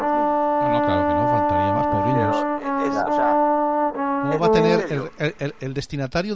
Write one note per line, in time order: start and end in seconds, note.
0.00 2.61 D4
2.61 3.05 C#4
3.05 3.93 D4
3.95 4.39 C#4
4.39 4.83 A3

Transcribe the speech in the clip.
los niños. No, no, claro que no, faltaría más, pobriños. refiero, eh, es, o sea, ¿Cómo va a en tener el, el- el- el destinatario